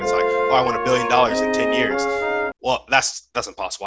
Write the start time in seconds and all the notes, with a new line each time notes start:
0.00 A3 F4 C5 F5
0.62 A#3 A#4 C#5
1.25 C4 D#4 G#4 D#5
1.89 C#4 F5
2.20 D#4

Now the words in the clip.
It's like oh i want a billion dollars in 10 years. Well that's that's impossible.